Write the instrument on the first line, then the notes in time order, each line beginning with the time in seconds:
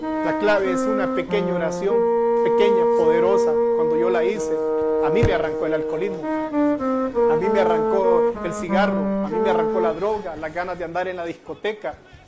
bassoon
0.00 D#4
0.62 C4
1.28 F3
1.87 A#3
4.34 D#3
6.21 D#4
6.51 D4
6.78 C4
7.13 A#3
7.41 A3
8.01 A#3
8.33 G#3
8.68 G3
9.29 A3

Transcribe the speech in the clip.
La clave es una pequeña oración, pequeña, poderosa. Cuando yo la hice, a mí me arrancó el alcoholismo. A mí me arrancó el cigarro, a mí me arrancó la droga, las ganas de andar en la discoteca.